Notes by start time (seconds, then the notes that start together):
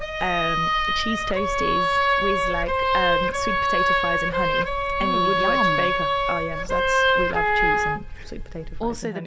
0.00 D#5
1.34 C#5
2.66 C5
3.32 C#5
4.32 C5
4.65 C#5
6.69 C5
7.34 G#4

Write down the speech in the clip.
um, cheese toasties with like um, sweet potato fries and honey. And Ooh, we would watch. Bake Off. Oh yes, that's we love cheese and sweet potato fries. Also, the honey.